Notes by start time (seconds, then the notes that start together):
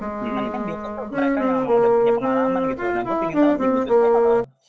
0.00 G#3
1.10 C#4
1.38 C4
1.66 A#3
2.20 C4
2.77 F4
3.04 E4
3.33 D4
3.58 C4
3.87 A#3